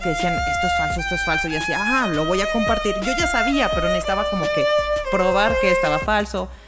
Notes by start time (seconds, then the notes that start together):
0.00 F5
0.98 G5
1.49 G#5
2.00 D#5
3.04 F5
3.52 D#5
4.04 D5
5.04 C5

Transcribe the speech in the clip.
que decían, esto es falso, esto es falso. Y yo decía, ajá, lo voy a compartir. Yo ya sabía, pero necesitaba como que probar que estaba falso.